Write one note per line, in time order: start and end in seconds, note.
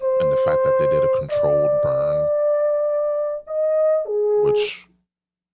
0.00 1.24 C5
1.28 3.45 D5
3.47 4.05 D#5
4.05 4.67 G#4